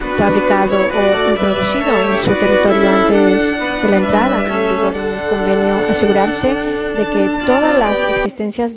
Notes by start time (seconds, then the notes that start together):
0.00 B3 D4 F#4 B4
0.68 E4 C#5
0.88 F#4 B4 D5
1.11 A3 D5
1.36 G3 B4 E5
1.78 A3 A4 C#5
2.02 G4
2.23 B3 F#4 B4 D5
2.66 C#4 E4 A4 E5
3.12 D4 F#5
3.58 B3 B4
4.01 G3 E5
4.47 A3 C#4 A4
4.92 D3 D4 F#5
6.94 D4 A5
7.39 F4 D5
7.60 C4
7.83 B3 G4 G5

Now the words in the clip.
fabricado o introducido en su territorio antes de la entrada en vigor en el convenio, asegurarse de que todas las existencias